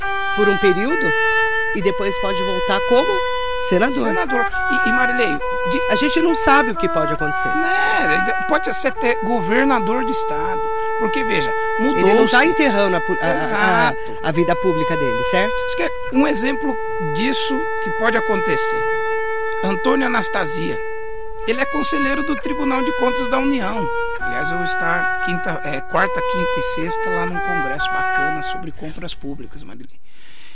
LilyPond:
\new Staff \with { instrumentName = "oboe" } { \time 4/4 \tempo 4 = 67 g'4 a'4 b'2~ | b'8 a'16 g'16 fis'4 b'4 a'8 e'8 | fis'2 a'2~ | a'1 |
b'2 a'2~ | a'1 | cis''4 b'4. ais'8 fis'4~ | fis'4 b'4 a'8 g'8 fis'4 | }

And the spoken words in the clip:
Por um período e depois pode voltar como Senador. Senador. E, e Marilei. De... A gente não sabe o que pode acontecer. Né? Pode ser até governador do Estado. Porque, veja, mudou. Ele não está enterrando a, a, a, a, vida pública dele, certo? É um exemplo disso que pode acontecer. Antônio Anastasia. Ele é conselheiro do Tribunal de Contas da União. Aliás, eu vou estar quinta, é, quarta, quinta e sexta lá num congresso bacana sobre compras públicas, Marilei.